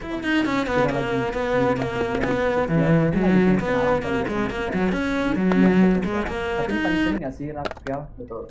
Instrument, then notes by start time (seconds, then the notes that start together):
cello
0.01 E4
0.23 D#4
0.45 C#4
0.66 B3
0.89 A#3
1.33 B3
1.77 A#3
2.23 B3
2.68 E3
3.14 F#3
3.60 B3
4.02 A#3
4.27 G#3
4.49 A#3
4.73 F#3
4.91 C#4
5.35 F#3
6.04 G#3
6.27 A#3
6.69 D#4